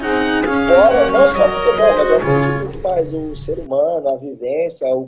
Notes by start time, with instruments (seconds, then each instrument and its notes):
0.00 double bass C4, cello D#4, saxophone G#4, oboe F#5
0.45 cello C#4, double bass C#4, oboe F5
0.67 double bass C4
0.89 double bass A#3, saxophone C#5, oboe F#5
1.13 double bass G#3, oboe F5
1.34 double bass F#3, cello A#4, oboe D#5
1.77 double bass G#3, cello G#4, saxophone C5
1.97 cello F#4
2.20 double bass C#3, cello F4, saxophone G#4, oboe C#5